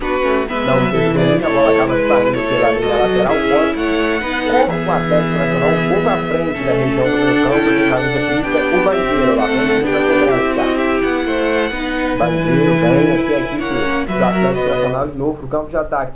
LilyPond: <<
  \new Staff \with { instrumentName = "violin" } { \time 4/4 \tempo 4 = 128 b'4 e''4. d''8 cis''4 | b'4 cis''4 dis''4 e''4 | fis''2 e''2~ | e''2. fis''4 |
g''4 fis''4 g''4 e''4 | fis''4 g''4 e''8 dis''8 e''8 fis''8~ | fis''2 gis''2~ | gis''4 fis''4 e''4 dis''4 | }
  \new Staff \with { instrumentName = "violin" } { \time 4/4 fis'4 b'4 a'8 gis'8 a'4 | b'4 a'2 gis'4 | cis''4 b'8 a'8 gis'2~ | gis'2 a'2~ |
a'2 g'2 | a'4 g'4. fis'8 g'4 | c''4 b'2.~ | b'4 cis''4 b'8 ais'8 b'4 | }
  \new Staff \with { instrumentName = "viola" } { \time 4/4 d'8 cis'8 b4 e'2~ | e'2 fis'4 e'4~ | e'4 dis'4 b2~ | b2 cis'4 d'4 |
e'4 d'2 c'4~ | c'4 d'4 e'2~ | e'4 dis'4 e'2~ | e'4. cis'8 fis'2 | }
  \new Staff \with { instrumentName = "cello" } { \time 4/4 b8 a8 gis8 fis8 e4 a4 | gis4 a4 gis8 fis8 cis'4 | a4 b4 e2~ | e2 a4 d'4 |
cis'4 d'4 b4 c'4 | a4 b4 c'4. b8 | a4 b4 e2 | e'4 ais4 fis4 b4 | }
>>